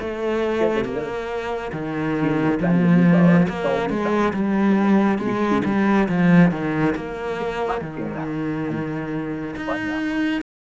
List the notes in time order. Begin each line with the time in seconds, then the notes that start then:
0.00 A3
0.85 A#3
1.72 D#3
2.60 F3
3.49 A#3
3.89 G#3
4.33 G3
5.18 G#3
5.64 G3
6.08 F3
6.51 D#3
6.95 A#3
7.81 D#3
9.55 D#4